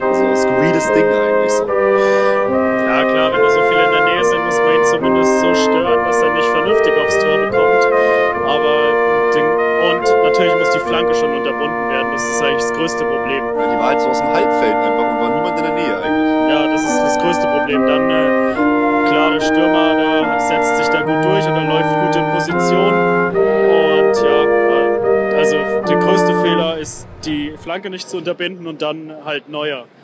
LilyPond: <<
  \new Staff \with { instrumentName = "trumpet" } { \time 4/4 \tempo 4 = 72 c''2 d''4 dis''4 | f''4 d''4 c''4 d''4 | dis''4 f''8 dis''8 d''4. dis''8 | f''4 d''2.~ |
d''16 f''2. g''8.~ | g''4~ g''16 dis''4 f''4 g''8.~ | g''16 f''4 g''4.~ g''16 f''4 | dis''4 d''4 dis''4 d''4 | }
  \new Staff \with { instrumentName = "horn" } { \time 4/4 g'4 c''4 b'4 c''4~ | c''4 ais'4 g'8 a'8 ais'4~ | ais'4 c''4 ais'2 | c''4 ais'2.~ |
ais'1~ | ais'16 d''4 c''4 ais'4.~ ais'16~ | ais'2. gis'4 | g'4 f'4 ais'4 a'4 | }
  \new Staff \with { instrumentName = "trombone" } { \time 4/4 dis'2 g'2 | f'2 dis'4 f'4 | g'4 f'2.~ | f'1~ |
f'16 d'2. dis'8.~ | dis'16 d'4 g'4 f'4 dis'8.~ | dis'16 d'4 dis'8. d'4 c'4 | ais2. d'4 | }
  \new Staff \with { instrumentName = "tuba" } { \time 4/4 c'4 gis4 g4 c'4 | a4 ais4 c'4 ais4 | a8 g8 a4 ais2 | a4 ais2.~ |
ais2.~ ais16 dis'8.~ | dis'16 b4 c'4 d'4 dis'8.~ | dis'16 ais4 dis4.~ dis16 f4 | g4 gis4 g4 f4 | }
>>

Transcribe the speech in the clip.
Also skurriles Ding eigentlich so. Ja, klar, wenn da so viele in der Nähe sind, muss man ihn zumindest so stören, dass er nicht vernünftig aufs Tor bekommt. Aber und natürlich muss die Flanke schon unterbunden werden. Das ist eigentlich das größte Problem. Ja, die war halt so aus dem Halbfeld einfach und war niemand in der Nähe eigentlich. Ja, das ist das größte Problem. Dann äh, klar, der Stürmer, da setzt sich da gut durch oder läuft gut in Position. Und ja, also der größte Fehler ist, die Flanke nicht zu unterbinden und dann halt neuer.